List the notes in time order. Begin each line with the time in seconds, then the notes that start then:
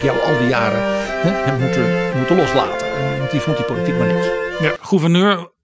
0.00 A#3 F4 A#4 D5
0.25 A3
0.52 G3 A#4 D5 G5
1.05 C4 G4 E5
1.58 F3 A4 C5 F5
2.12 C4 G4 E5
2.66 A3 F4 F5
3.17 A#3 D5
3.46 A#4
3.72 F3 A4 C5
4.25 F4
4.51 B4 D5